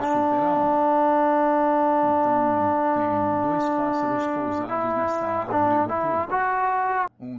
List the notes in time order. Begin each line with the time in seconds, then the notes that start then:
0.00 D4
4.68 E4
5.51 D4
5.88 E4
6.30 F#4